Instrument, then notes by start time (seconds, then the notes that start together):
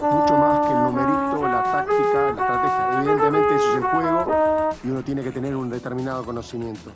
trombone
0.00 D4
0.92 C#4
1.41 F#4
1.87 G#4
2.39 F#4
3.05 G#4
3.18 A4
3.32 G#4
3.81 F#4
4.03 E4
4.28 D#4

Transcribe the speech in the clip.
Mucho más que el numerito, la táctica, la estrategia. Evidentemente eso es el juego, y uno tiene que tener un determinado conocimiento.